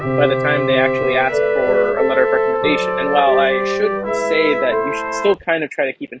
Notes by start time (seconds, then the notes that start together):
0.00 C3 G4 C5 E5
0.67 C4
1.00 B3
1.28 A3 B4 D5
1.65 G#3
1.95 A3 A4 C5
2.61 F#3 D5
3.25 G3 G4
3.91 B4
4.03 G#3 E4 E5
4.70 A3 A4 C5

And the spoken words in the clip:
by the time they actually ask for a letter of recommendation. And while I should say that you should still kind of try to keep in